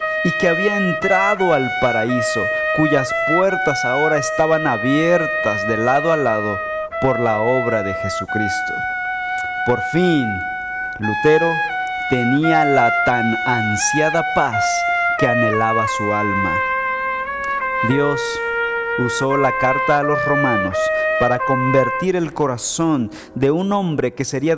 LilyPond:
\new Staff \with { instrumentName = "trumpet" } { \time 4/4 \tempo 4 = 87 dis''4. e''8 fis''4 dis''4~ | dis''8 e''8 fis''4 dis''2~ | dis''2 e''2 | fis''1 |
gis''4 fis''4 f''4 fis''4 | gis''8 fis''8 f''4 dis''8 cis''8 c''4~ | c''4 cis''8 c''8 ais'2 | c''4 d''4 dis''4 c''4 | }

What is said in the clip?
y que había entrado al paraíso, cuyas puertas ahora estaban abiertas de lado a lado por la obra de Jesucristo. Por fin, Lutero tenía la tan ansiada paz que anhelaba su alma. Dios usó la carta a los romanos para convertir el corazón de un hombre que sería